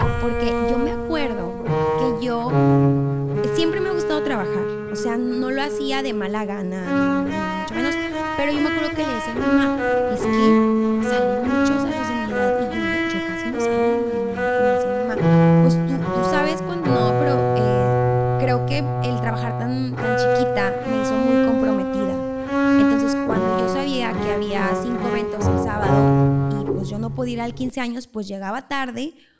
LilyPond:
\new Staff \with { instrumentName = "double bass" } { \time 4/4 \tempo 4 = 72 ais2 dis4 cis4 | gis1~ | gis16 cis'8 dis'8 e'8 dis'8 e'8 dis'8 cis'8 b16~ | b16 a4 b8 cis'8 dis'8 b8 e'8.~ |
e'16 ais4 b4 e4 fis8.~ | fis16 b,2.~ b,8. | b4 c'2 cis'4 | fis4 gis8 fis8 gis8 fis,8 cis4 | }